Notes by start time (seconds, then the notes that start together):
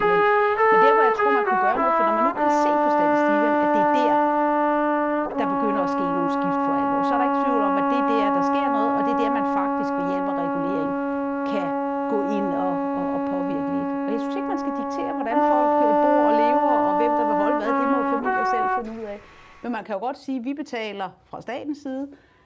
0.00 G#4
0.57 A4
1.18 G#4
1.45 F#4
1.76 E4
2.35 D4
5.30 C#4
15.30 D4
17.63 C#4
18.25 F#4